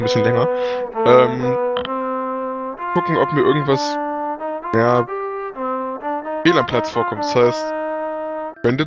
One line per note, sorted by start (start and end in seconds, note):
0.00 0.91 B3
0.93 1.39 A3
1.41 1.85 B3
1.85 2.77 C4
2.78 3.70 F4
3.70 4.39 D4
4.39 4.62 D#4
4.62 5.07 F4
5.07 5.53 G4
5.54 6.00 C4
6.01 6.24 D4
6.24 6.46 D#4
6.46 6.69 F4
6.69 6.93 D#4
6.93 7.15 F4
7.15 7.38 D4
7.41 8.54 D#4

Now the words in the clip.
ein bisschen länger, ähm, gucken, ob mir irgendwas, ja, fehl am Platz vorkommt. Das heißt, könnte